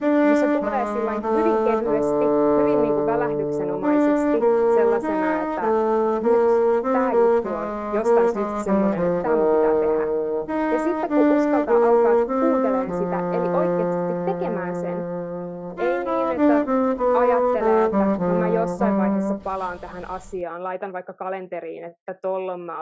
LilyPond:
\new Staff \with { instrumentName = "bassoon" } { \time 4/4 \tempo 4 = 99 d'4 gis4 a4 d4~ | d2~ d16 d'4 ais8.~ | ais16 dis'4 a4 ais4 c'8 ais16~ | ais16 gis4 ais8 gis8 g8 f8 dis8.~ |
dis4~ dis16 dis'4 d'4 ais8.~ | ais16 c'4 f2~ f8.~ | f2 f'8 e'8 d'8 c'8 | b4 a8 g8 f4 g4 | }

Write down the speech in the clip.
Se tulee hyvin kevyesti, hyvin niin kuin välähdyksenomaisesti sellaisena, että nyt tämä juttu on jostain syystä semmoinen, että tämä mun pitää tehdä. Ja sitten kun uskaltaa alkaa kuuntelemaan sitä, eli oikeasti tekemään sen, ei niin, että ajattelee, että no mä jossain vaiheessa palaan tähän asiaan, laitan vaikka kalenteriin, että tollon mä